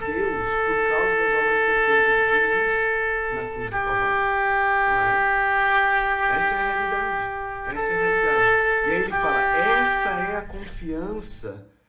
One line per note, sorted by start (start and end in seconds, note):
0.00 3.71 A4
3.71 7.74 G4
7.74 9.09 A4
9.10 10.45 G4